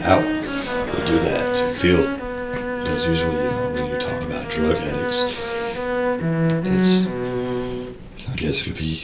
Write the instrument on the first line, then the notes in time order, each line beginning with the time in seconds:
cello
0.00 D#4
0.46 C#4
0.65 B3
0.88 A#3
1.30 B3
1.77 C#4
2.19 B3
4.42 A#3
4.90 B3
5.34 A#3
5.75 B3
6.21 E3
6.62 F#3
7.05 B2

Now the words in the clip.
out. They do that to feel. Because usually, you know, when you talk about drug addicts, it's, I guess it could be